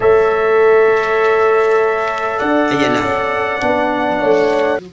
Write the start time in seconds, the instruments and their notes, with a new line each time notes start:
0.00 tuba A3, trombone A4, horn C#5, trumpet E5
2.39 tuba D4, horn D5, trumpet F#5
3.01 tuba C#4
3.60 tuba B3, trombone D4
4.19 tuba A3, horn C#5